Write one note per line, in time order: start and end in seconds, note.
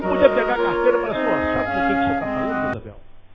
0.00 0.27 F#3
0.00 0.54 F#4
0.00 1.10 A#4
0.00 0.55 D#5
0.27 0.54 G#3
0.54 1.10 A#3
0.54 1.09 F4
0.54 1.10 C#5
1.10 1.66 C4
1.10 1.65 D#4
1.10 2.48 G#4
1.10 1.65 D#5
1.65 2.20 C#4
1.65 2.21 C#4
1.65 2.20 F5
2.20 2.74 G#3
2.20 2.74 C4
2.20 2.74 D#5
2.48 2.74 F#4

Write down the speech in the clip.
não podia pegar a carteira e falar assim, ó, sabe com quem que você está falando, Jezabel?